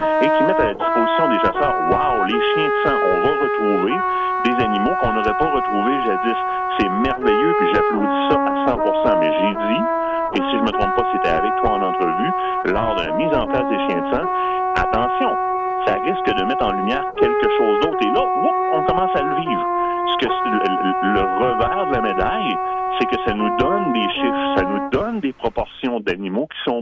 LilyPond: \new Staff \with { instrumentName = "trombone" } { \time 4/4 \tempo 4 = 77 dis'4 e'4 fis'4 gis'4~ | gis'4 fis'2.~ | fis'4~ fis'16 gis'4 cis'4 dis'8.~ | dis'16 e'4 cis'8 fis'2~ fis'16~ |
fis'16 e'8 dis'8 cis'4 fis'4.~ fis'16~ | fis'2 gis'4 fis'4~ | fis'4 f'4 fis'2~ | fis'2 f'4 cis'4 | }